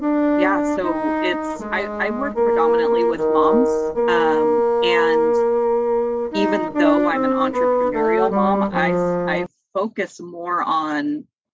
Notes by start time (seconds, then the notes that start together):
0.00 D4
0.82 D#4
1.59 G#3
2.34 A#3
3.17 D#3
3.94 A#3
6.31 D#4
6.73 D4
7.12 C4
7.52 B3
7.92 A3
8.30 G3
8.71 F3